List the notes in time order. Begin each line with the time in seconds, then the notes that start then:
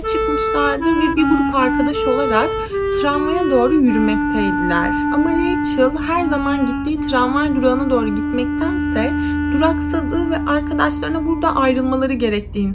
0.02 A4
0.78 E4
1.15 C#4
1.55 D4
1.91 A4
2.69 G4
3.09 F#4
3.83 D4
6.13 C#4
6.93 D4